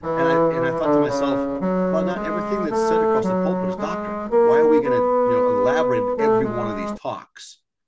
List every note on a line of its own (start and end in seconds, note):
0.02 0.82 E3
0.82 1.07 D3
1.07 1.60 C#3
1.60 2.14 F#3
2.14 2.68 G#3
2.69 3.23 A3
3.23 3.76 F#3
3.76 4.30 G#3
4.30 4.83 A#3
4.83 6.16 B3
6.16 6.42 A3
6.42 6.96 G#3